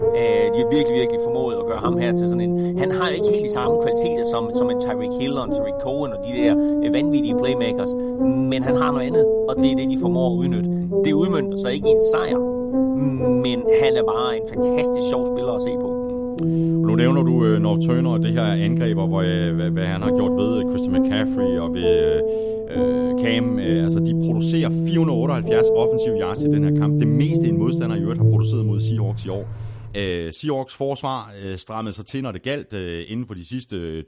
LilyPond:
\new Staff \with { instrumentName = "tuba" } { \time 4/4 \tempo 4 = 66 ais2 f4 fis8 gis8 | ais4 b4 cis'4 d'4 | b4 c'8 b8 a8 c'8 f4 | g4 a8 b8 c'8 b8 a4 |
b2 e2~ | e2 b4 c'8 b8 | a4 b4 e2 | a4 d4 e4 a,4 | }